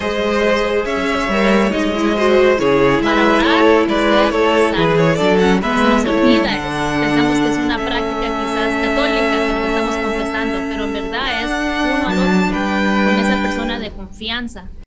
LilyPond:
<<
  \new Staff \with { instrumentName = "violin" } { \time 4/4 \tempo 4 = 139 dis''2 e''2 | dis''2 cis''4 e''4 | cis''4 d''4 cis''4 b'8 cis''8 | d''8 fis''8 e''4 cis''4 fis''4~ |
fis''2 e''2~ | e''1~ | e''2 fis''2 | a''4 g''2. | }
  \new Staff \with { instrumentName = "violin" } { \time 4/4 c''2 cis''2~ | cis''4 c''4 gis'4 b'4 | a'4 b'4 a'4 gis'4 | a'4 b'4 a'2~ |
a'1~ | a'1~ | a'1~ | a'4 b'2. | }
  \new Staff \with { instrumentName = "viola" } { \time 4/4 gis'2. ais'4 | dis'8 e'8 fis'4 e'2~ | e'1 | d'8 cis'8 b4 e'4 d'4~ |
d'2 cis'2~ | cis'1~ | cis'2 d'2~ | d'1 | }
  \new Staff \with { instrumentName = "cello" } { \time 4/4 gis2 cis'4 g4 | gis2 cis4 gis4 | a4 gis4 a4 e4 | fis4 gis4 a4 d4~ |
d2 a2~ | a1~ | a2 d'2 | fis4 g2. | }
>>